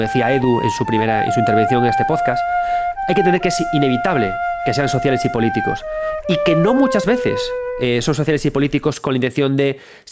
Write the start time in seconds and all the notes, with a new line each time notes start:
0.00 G5
0.41 A#5
0.84 A5
1.06 G5
1.27 F5
1.68 G5
2.09 F5
2.95 G5
3.39 F5
5.37 G5
5.79 D#5
6.23 D5
6.65 C5
7.05 B4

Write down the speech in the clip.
decía Edu en su primera en su intervención en este podcast, hay que entender que es inevitable que sean sociales y políticos y que no muchas veces eh, son sociales y políticos con la intención de